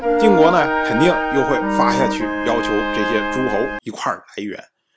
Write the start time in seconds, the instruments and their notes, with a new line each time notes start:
0.00 bassoon A#3, clarinet D4, oboe A#4, flute F5
0.55 clarinet D#4, bassoon D#4, flute G5
1.60 bassoon G3, flute A#5
2.19 bassoon G#3, oboe C5, flute G#5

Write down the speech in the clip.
晋国呢肯定又会发下去要求这些诸侯一块来援。